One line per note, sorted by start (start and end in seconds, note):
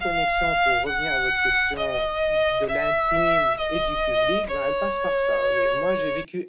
0.00 0.85 F5
0.85 1.75 F#5
1.77 2.66 D#5
2.68 3.57 E5
3.57 4.47 D#5
4.48 6.25 C#5